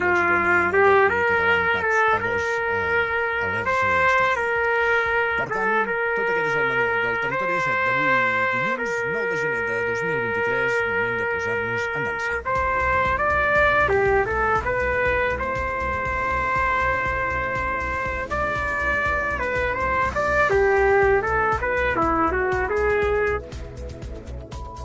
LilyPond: \new Staff \with { instrumentName = "trumpet" } { \time 4/4 \tempo 4 = 82 f'4 g'8 ais'4 a'8 ais'4~ | ais'4 c''4 ais'4. a'8 | ais'2 c''2 | ais'1~ |
ais'4 c''4 d''4 g'8 a'8 | b'4 c''2.~ | c''4 d''4. b'8 c''8 d''8 | g'4 a'8 b'8 e'8 fis'8 gis'4 | }